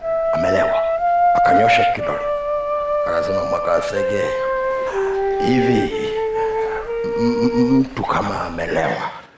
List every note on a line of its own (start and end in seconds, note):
0.00 0.97 E5
0.97 1.95 F5
1.97 3.94 D5
3.94 4.90 C5
4.90 5.89 G4
5.89 6.85 A4
6.85 7.83 A#4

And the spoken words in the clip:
amelewa? Akanyosha kidole. Akasema mwakasege hivi mtu kama amelewa